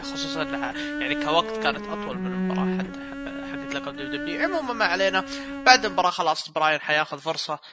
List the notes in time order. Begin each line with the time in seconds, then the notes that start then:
0.00 C#4
0.72 D4
1.37 A3
1.76 G#3
2.12 F#3
2.87 C#4
3.94 D4
4.62 C#4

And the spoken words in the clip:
خصوصا إنها يعني كوقت كانت أطول من المباراة حتى حقت لقب WW عموما ما علينا. بعد المباراة خلاص براين حياخذ فرصة.